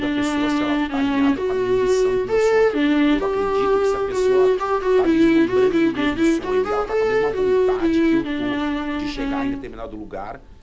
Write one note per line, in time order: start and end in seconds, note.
0.00 0.89 D4
0.89 1.35 C#4
1.36 2.28 F#4
2.28 2.73 A4
2.73 3.19 D4
3.19 4.11 G4
4.11 4.57 F#4
4.59 4.82 G4
4.82 5.04 F#4
5.04 5.48 E4
5.48 5.71 F#4
5.71 5.94 E4
5.95 6.16 D4
6.16 6.39 E4
6.43 6.65 F#4
6.65 6.87 G#4
6.88 7.33 A4
7.33 7.79 F#4
7.80 8.24 E4
8.24 9.15 D4
9.15 9.61 C#4